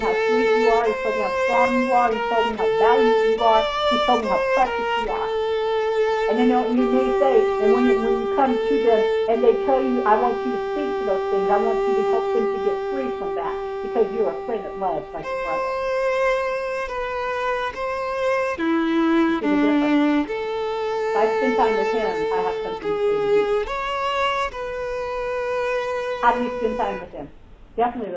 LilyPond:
\new Staff \with { instrumentName = "violin" } { \time 4/4 \tempo 4 = 71 a'4 c''4. ais'8 a'4 | d''4 c''8 ais'8 a'2 | g'2 a'4 g'4~ | g'1~ |
g'2 c''2 | b'4 c''4 e'4 d'4 | a'2. gis'4 | cis''4 b'2. | }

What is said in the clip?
how sweet you are. He's told me how strong you are. He's told me how valued you are. He's told me how precious you are. And then you may say, and when you, when you come to them and they tell you, I want you to speak to those things. I want you to help them to get free from that because you're a friend that loves like a brother. You see the difference? If I spend time with him, I have something to say to you. How do you spend time with him? Definitely